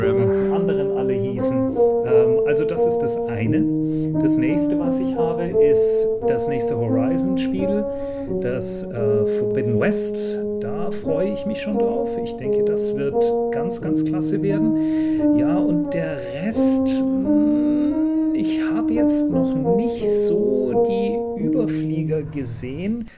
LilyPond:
\new Staff \with { instrumentName = "tuba" } { \time 4/4 \tempo 4 = 87 g2 c'8 ais8 a4 | ais4 dis4 dis'8 d'8 c'8 ais8 | a4 ais4 c'4 cis'4 | fis4 gis2. |
cis'4 ais4 gis4 ais4 | dis4 dis'4 d'4 cis'4 | c'4 d'4 dis'4. d'8 | c'8 ais8 gis4 ais4 dis4 | }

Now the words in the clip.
Oder die ganzen anderen alle hießen. Ähm, also das ist das eine. Das nächste, was ich habe, ist das nächste Horizon-Spiel. Das äh, Forbidden West, da freue ich mich schon drauf. Ich denke, das wird ganz, ganz klasse werden. Ja, und der Rest, mh, hm, ich habe jetzt noch nicht so die Überflieger gesehen.